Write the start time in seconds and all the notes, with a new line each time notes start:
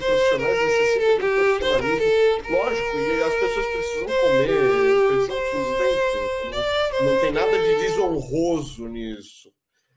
0.00 C5
0.38 A#4
0.99 A4
1.21 G4
1.61 C5
1.80 A#4
1.99 A4
2.43 A#4
4.07 C5
4.46 G4
5.29 C5
6.52 D5
6.92 C5
7.33 A4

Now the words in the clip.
profissionais, necessita de um profissionalismo, lógico, e as pessoas precisam comer, precisam de uhum. sustento, uhum. não, não tem nada de desonroso nisso.